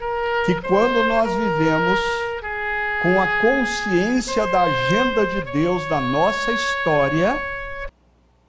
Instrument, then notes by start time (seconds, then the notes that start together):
oboe
0.00 A#4
0.63 C5
1.23 A#4
2.42 G#4
4.27 C5
5.45 C#5